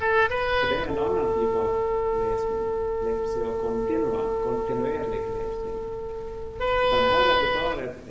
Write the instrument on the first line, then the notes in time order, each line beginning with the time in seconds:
oboe
0.00 A4
0.30 B4
0.87 A4
6.59 B4